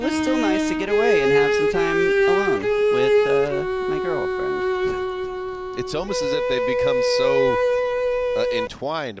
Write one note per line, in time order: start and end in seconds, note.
0.00 0.87 D#4
0.87 1.73 G#4
1.73 2.60 G4
2.62 3.49 G#4
3.49 6.08 F#4
6.08 8.67 B4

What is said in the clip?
was still nice to get away and have some time alone with uh, my girlfriend. It's almost as if they've become so uh, entwined,